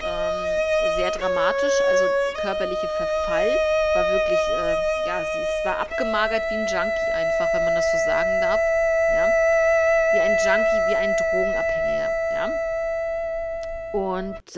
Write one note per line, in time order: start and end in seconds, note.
0.00 1.18 D#5
1.20 2.35 C#5
2.35 5.88 D#5
5.89 14.40 E5